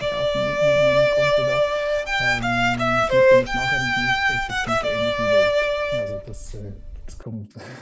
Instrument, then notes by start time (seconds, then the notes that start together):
violin
0.00 D5
2.05 G5
2.42 F5
2.79 E5
3.09 C5
3.46 G5
4.49 F#5
4.67 E5
4.83 D5